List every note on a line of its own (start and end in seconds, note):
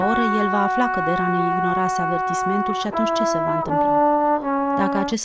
0.00 2.89 F#4
2.92 3.66 E4
3.68 4.41 D4
4.41 5.14 C#4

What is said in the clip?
ore el va afla că Deran îi ignorase avertismentul și atunci ce se va întâmpla? Dacă acest